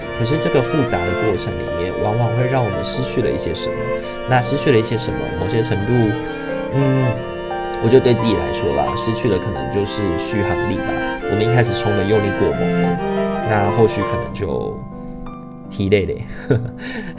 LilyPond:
<<
  \new Staff \with { instrumentName = "violin" } { \time 4/4 \tempo 4 = 134 d''4. dis''8 f''4 d''4~ | d''1 | c''4 d''2 g''4~ | g''2. a''4 |
ais''1~ | ais''2. a''4 | g''4 f''4 g''2 | f''4 dis''2 d''4 | }
  \new Staff \with { instrumentName = "violin" } { \time 4/4 ais'2 c''4 ais'4~ | ais'1 | c''4 ais'2.~ | ais'2. c''4 |
d''1~ | d''2 c''2~ | c''8 ais'8 a'4 d''4 c''8 ais'8 | a'4 ais'4 c''4 ais'4 | }
  \new Staff \with { instrumentName = "viola" } { \time 4/4 f'1~ | f'1~ | f'2. dis'4~ | dis'1 |
f'1~ | f'2 g'4 f'4 | e'4 f'2 e'4 | c'4 g'4 f'2 | }
  \new Staff \with { instrumentName = "cello" } { \time 4/4 ais,4 ais4 a4 ais4~ | ais1 | a4 ais4 ais,4 dis4~ | dis4 dis'4 cis'4 c'4 |
ais1~ | ais2 e'4 f'4 | c'4 d'8 c'8 ais4 c'4 | f4 g4 a4 ais4 | }
>>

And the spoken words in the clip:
可是这个复杂的过程里面，往往会让我们失去了一些什么。那失去了一些什么？某些程度，嗯，我觉得对自己来说啦，失去了可能就是续航力吧。我们一开始冲的用力过猛了，那后续可能就疲累累。